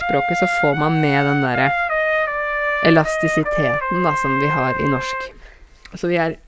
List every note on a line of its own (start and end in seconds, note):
0.00 0.72 F5
0.72 1.48 F#5
1.54 1.89 F5
1.89 2.27 D#5
2.27 3.03 D5
3.04 3.42 D#5
3.44 3.81 D5
3.81 5.33 C5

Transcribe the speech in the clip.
språket, så får man med den derre elastisiteten da, som vi har i norsk. Så vi er